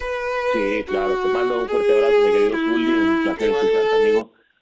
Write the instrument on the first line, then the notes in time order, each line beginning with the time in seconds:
violin
0.00 B4
0.87 F#4
1.68 G#4
2.52 E4
3.38 A4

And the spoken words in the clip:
Sí, claro. Te mando un fuerte abrazo, mi querido Zully. Un placer Igual, escucharte, amigo.